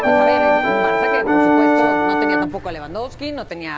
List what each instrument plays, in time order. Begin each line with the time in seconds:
0.00 tuba B3, trombone D4, horn D5, trumpet G5
0.62 tuba C#4, trombone E4, horn A4
1.25 tuba D4, trombone D4, trumpet F#5